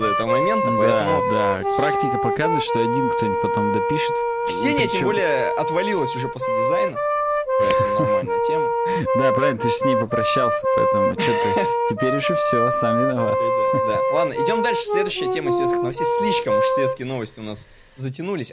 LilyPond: \new Staff \with { instrumentName = "saxophone" } { \time 4/4 \tempo 4 = 113 d''8 c''4. b'4 g'4~ | g'8 a'8 ais'2.~ | ais'1 | c''4 d''4 c''4. ais'8~ |
ais'4 c''4 ais'8 c''8 d''4 | c''4 ais'4. dis''8 d''4~ | d''8. c''2~ c''16 ais'4 | gis'8 fis'8 f'4 ais'4 c''4 | }